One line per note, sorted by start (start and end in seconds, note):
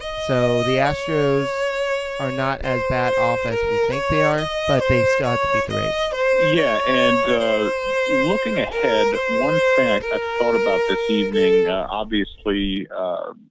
0.00 0.84 D#5
0.84 2.58 C#5
2.63 3.50 C5
3.50 3.91 A#4
3.91 4.34 C#5
4.38 4.79 D#5
4.79 5.23 C5
5.23 5.67 C#5
5.70 6.11 D#5
6.11 6.55 C5
6.55 7.39 C#5
7.39 8.69 C5
8.71 9.13 A#4
9.13 10.00 C5
10.01 11.32 A#4
11.32 11.75 A4